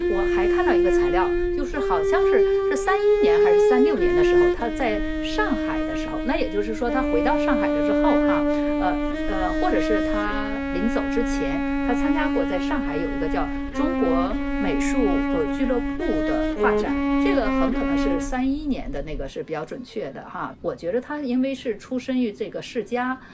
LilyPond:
\new Staff \with { instrumentName = "viola" } { \time 4/4 \tempo 4 = 105 f'2. g'4~ | g'4 gis'2 f'4 | dis'1 | d'1 |
dis'2 cis'2~ | cis'1 | c'4 cis'2. | dis'4 gis8 cis'4 c'8 cis'4 | }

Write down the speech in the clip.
我还看到一个材料，就是好像是是三一年还是三六年的时候，他在上海的时候，那也就是说他回到上海了之后哈，呃呃，或者是他临走之前，他参加过在上海有一个叫中国美术呃俱乐部的画展。这个很可能是三一年的那个是比较准确的哈，我觉得他因为是出身于这个世家，